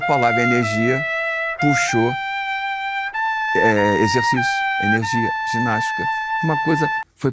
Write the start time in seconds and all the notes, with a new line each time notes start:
0.00 F5
0.62 E5
1.58 F5
1.87 G5
3.13 A5
3.76 A#5
4.36 G5
5.01 A5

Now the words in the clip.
palavra energia puxou é, exercício, energia, ginástica. Uma coisa foi